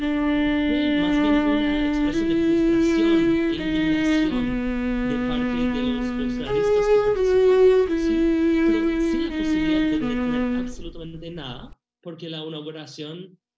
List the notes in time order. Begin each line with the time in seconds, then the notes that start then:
0.00 D4
2.13 E4
3.59 D#4
4.30 B3
6.46 G#4
7.15 F#4
7.87 E4
9.30 D#4
10.00 B3